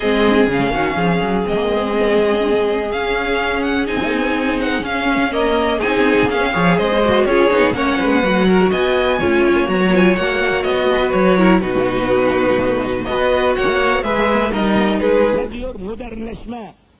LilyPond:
<<
  \new Staff \with { instrumentName = "violin" } { \time 4/4 \tempo 4 = 124 dis''4 f''2 dis''4~ | dis''2 f''4. fis''8 | gis''4. fis''8 f''4 dis''4 | gis''4 f''4 dis''4 cis''4 |
fis''2 gis''2 | ais''8 gis''8 fis''4 dis''4 cis''4 | b'2. dis''4 | fis''4 e''4 dis''4 b'4 | }
  \new Staff \with { instrumentName = "violin" } { \time 4/4 gis'4. fis'8 gis'2~ | gis'1~ | gis'2. ais'4 | gis'4. cis''8 c''4 gis'4 |
cis''8 b'4 ais'8 dis''4 cis''4~ | cis''2~ cis''8 b'4 ais'8 | fis'2. b'4 | cis''4 b'4 ais'4 gis'4 | }
  \new Staff \with { instrumentName = "viola" } { \time 4/4 c'4 cis'2 c'4~ | c'2 cis'2 | dis'2 cis'4 ais4 | dis'4 cis'8 gis'4 fis'8 f'8 dis'8 |
cis'4 fis'2 f'4 | fis'8 f'8 fis'2~ fis'8 e'8 | dis'2. fis'4~ | fis'4 gis'4 dis'2 | }
  \new Staff \with { instrumentName = "cello" } { \time 4/4 gis4 cis8 dis8 f8 fis8 gis4~ | gis2 cis'2 | c'2 cis'2 | c'4 cis'8 f8 gis4 cis'8 b8 |
ais8 gis8 fis4 b4 cis'4 | fis4 ais4 b4 fis4 | b,2. b4 | ais4 gis4 g4 gis4 | }
>>